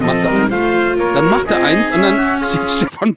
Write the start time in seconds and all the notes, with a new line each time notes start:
0.00 F3 C4 A4 D#5
0.26 G3 A#4
0.49 A3 F4 C5 F5
0.96 A#3 A#4 C#5
1.21 F#4
1.45 C4 F4 G#4 D#5
1.71 D#4
1.90 C#4 E5
2.16 F#4
2.40 F4 G#4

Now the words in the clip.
macht er eins. Dann macht er eins und dann steht Stefan